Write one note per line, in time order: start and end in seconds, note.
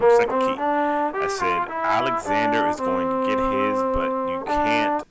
0.00 0.28 A#3
0.30 0.57 C4
0.57 1.13 D4
1.13 1.39 G4
1.39 1.67 F4
1.68 2.24 E4
2.24 2.77 D4
2.77 4.46 C4
4.47 5.03 D4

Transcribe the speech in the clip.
second key. I said Alexander is going to get his, but you can't